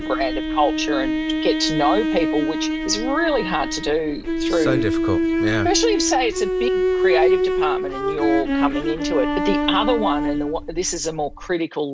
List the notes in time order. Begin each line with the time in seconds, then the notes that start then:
0.00 D#4
4.26 E4
6.32 F#4
7.91 G4
8.19 E4
8.45 C#4
8.72 D4
8.83 E4
8.98 D4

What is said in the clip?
brand of culture and get to know people which is really hard to do through so difficult yeah. Especially if say it's a big creative department and you're coming into it. But the other one and the this is a more critical